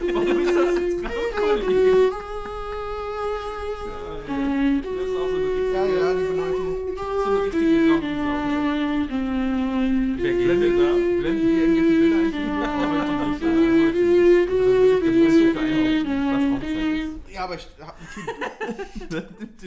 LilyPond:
\new Staff \with { instrumentName = "viola" } { \time 4/4 \tempo 4 = 112 f'2 ais'8 gis'8 fis'4 | gis'1 | cis'4 fis'2.~ | fis'4 g'4 e'4 d'4~ |
d'4 c'2 f'4~ | f'4 e'2 d'4~ | d'4 e'4 f'4 fis'4 | e'4 dis'4 cis'4 dis'4 | }